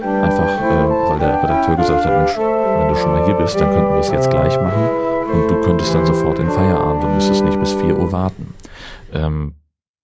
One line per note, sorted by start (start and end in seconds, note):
0.00 0.56 G3
0.00 0.58 D4
0.00 0.59 B4
0.00 0.87 G5
0.56 1.14 A3
0.56 1.16 E4
0.56 1.17 C5
0.88 1.17 A5
1.18 1.48 B3
1.18 1.47 D4
1.18 1.44 D5
1.18 1.76 G5
1.44 1.76 C#4
1.44 1.74 E4
1.44 1.73 E5
1.74 2.35 D4
1.74 2.03 F4
1.74 2.03 A4
1.74 2.33 F5
2.03 2.33 G4
2.03 2.33 B4
2.33 2.62 A3
2.33 3.51 A4
2.33 3.53 C5
2.33 2.91 E5
2.62 2.91 G3
2.92 3.50 F3
2.92 4.09 D5
3.51 4.08 G3
3.51 4.67 G4
3.51 4.09 B4
4.08 4.66 C3
4.08 4.67 C5
4.08 5.25 E5
4.69 5.26 G#3
4.69 6.42 E4
4.69 5.26 B4
5.26 5.84 A3
5.26 5.82 A4
5.26 6.99 C5
5.82 6.43 E3
5.82 6.40 G4
6.42 7.00 F#3
6.42 8.17 D4
6.42 7.01 A4
6.99 8.16 G3
6.99 8.17 G4
6.99 8.16 B4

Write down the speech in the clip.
einfach äh, weil der Redakteur gesagt hat, Mensch, wenn du schon mal hier bist, dann könnten wir es jetzt gleich machen und du könntest dann sofort in Feierabend und müsstest nicht bis vier Uhr warten. Ähm,